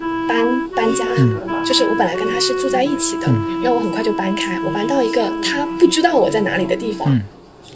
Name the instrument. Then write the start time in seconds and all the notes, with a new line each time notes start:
clarinet
0.00 E4
0.69 F#4
1.44 E4
2.10 F#4
2.82 E4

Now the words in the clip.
搬搬家，就是我本来跟他是住在一起的，那我很快就搬开，我搬到一个他不知道我在哪里的地方，